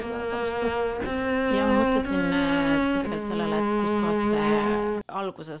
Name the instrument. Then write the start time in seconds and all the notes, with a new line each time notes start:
cello
0.00 A#3
1.05 C4
2.05 C#4
3.05 G#3